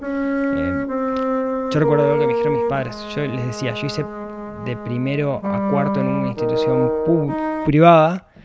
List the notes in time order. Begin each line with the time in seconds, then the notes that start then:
0.00 C#4
0.87 C4
1.82 A#3
2.72 G#3
5.41 G3
6.36 D#3
7.26 D#4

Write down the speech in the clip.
Eh, yo recuerdo algo que me dijeron mis padres. Yo les decía, yo hice de primero a cuarto en una institución privada